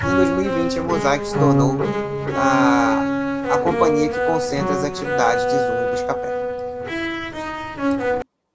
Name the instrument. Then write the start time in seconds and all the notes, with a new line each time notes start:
double bass
0.01 C#4
0.44 C4
0.91 G#3
1.35 C#3
1.83 G#3
2.30 C#4
3.44 B3
3.69 A#3
4.11 B3
4.58 F#3
5.03 B3
6.87 E4
7.33 D#4
7.78 C#4
7.98 B3